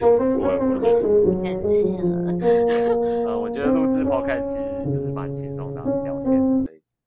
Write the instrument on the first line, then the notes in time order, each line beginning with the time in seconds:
tuba
0.01 A#3
0.18 C4
0.42 C#4
0.59 C4
0.82 A#3
1.02 G#3
1.25 F#3
1.62 G#3
1.81 F#3
2.01 F3
2.41 A#3
3.63 C4
4.04 C#4
4.84 C#3
5.84 C#4
6.24 C4